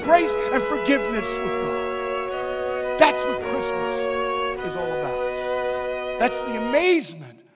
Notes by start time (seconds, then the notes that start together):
0.00 G#3 G#4 B4 E5
1.15 A#3 F#4 C#5
2.29 B3 D#5
2.83 B4
3.41 A#3 A#4 C#5
3.99 C#5
4.55 B3 B4 D#5
6.26 A#4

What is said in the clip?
grace and forgiveness with God. That's what Christmas is all about. That's the amazement